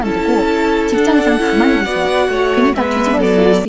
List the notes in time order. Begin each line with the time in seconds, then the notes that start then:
0.00 C#4 E4 A4 A5
0.92 D4 F#5
1.38 C#4 E4
1.84 B3 F#4 D5
2.28 A3 C#5
2.74 G#3 B3 B4 E5
3.16 F#3 A4 D5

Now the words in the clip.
안 되고, 직장에선 가만히 계세요. 괜히 다 뒤집어 쓰일 수